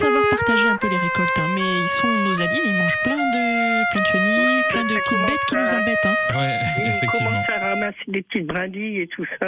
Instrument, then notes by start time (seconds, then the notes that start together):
trumpet
0.00 G#4
0.37 A#4
0.81 C5
1.58 C#5
2.37 D#5
3.17 F5
3.95 D#5
4.72 C#5
5.53 D#5
6.32 F5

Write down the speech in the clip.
savoir partager un peu les récoltes, hein, mais ils sont nos alliés. Ils mangent plein de plein de chenilles, Oui, plein ça, de petites bêtes qui nous embêtent. Hein. Ouais, Ils effectivement. commencent à ramasser des petites brindilles et tout ça.